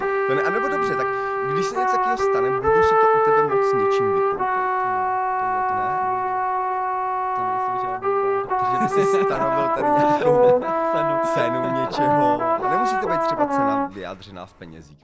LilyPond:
\new Staff \with { instrumentName = "trombone" } { \time 4/4 \tempo 4 = 138 g'1 | fis'4 g'4 a'2 | g'2 fis'2~ | fis'1~ |
fis'2~ fis'8 g'4 fis'8~ | fis'8 g'4 e'4 d'4 b8~ | b8 e'2. d'8~ | d'8 e'8 fis'4 e'8. d'16 cis'4 | }